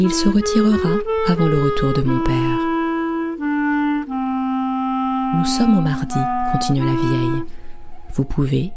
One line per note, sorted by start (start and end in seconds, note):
0.00 0.34 E4
0.38 0.70 G#4
0.70 0.85 F#4
0.85 1.02 G#4
1.04 1.35 A4
1.35 2.03 G#4
2.04 3.37 E4
3.37 4.04 D4
4.06 6.06 C4
6.06 6.74 B3
6.77 7.44 E4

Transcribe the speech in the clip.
il se retirera avant le retour de mon Père. Nous sommes au mardi, continua la vieille. Vous pouvez,